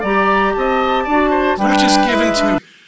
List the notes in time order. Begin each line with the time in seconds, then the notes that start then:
0.00 G3 G4 D5 A#5
0.53 C4 D#5 A5
1.04 D4 D5
1.10 F#4
1.30 C5
1.56 G3 D4 B4 G5
2.07 G#3 E4 E5
2.35 D4